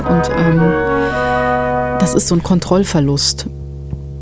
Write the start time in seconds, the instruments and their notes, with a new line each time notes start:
0.00 bassoon G#3, clarinet B3, oboe D#4, flute B4
0.28 clarinet E4, oboe G#4
0.54 bassoon A#3, clarinet D#4, oboe F#4, flute C#5
0.83 clarinet C#4
1.09 clarinet B3, bassoon B3, flute D#5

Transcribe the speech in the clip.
Und ähm, das ist so ein Kontrollverlust.